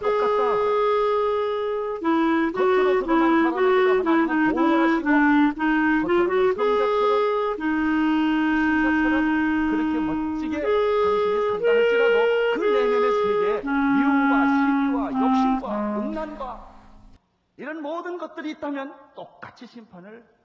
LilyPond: \new Staff \with { instrumentName = "clarinet" } { \time 4/4 \tempo 4 = 119 gis'1 | e'4 fis'4 e'4 fis'4 | e'8 dis'8 e'4 d'4 dis'4 | f'8 fis'8 gis'2 dis'4~ |
dis'1~ | dis'4 gis'2 ais'4~ | ais'4 gis'2 cis'4~ | cis'2 c'4 gis4 | }